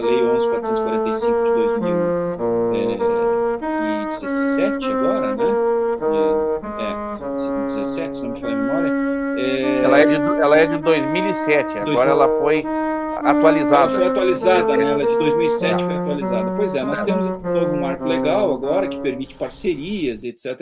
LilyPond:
\new Staff \with { instrumentName = "bassoon" } { \time 4/4 \tempo 4 = 100 ais4 a4 ais4 f4 | ais,4 ais4 dis'4 cis'4 | c'4 ais4 dis4 gis4 | cis2 cis'2 |
d'2 dis'2 | dis4 dis'4 d'4 c'4 | a4 ais4 f4 fis4 | gis8 fis8 f4 c4 cis4 | }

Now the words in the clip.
Lei 11.445 de 2017, agora, né? É, 17, se não me falha a memória, é... Ela, é de, ela é de 2007, agora 2000... ela foi atualizada. Ela foi atualizada, né? Ela é de 2007 é. foi atualizada. Pois é, nós é. temos esse novo marco legal agora que permite parcerias, etc.